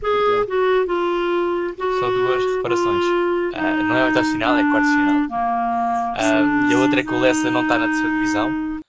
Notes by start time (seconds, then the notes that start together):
0.02 G#4
0.47 F#4
0.85 F4
1.77 F#4
2.65 F4
3.55 D#4
4.42 D4
5.29 A#3
6.19 D4
7.03 D#4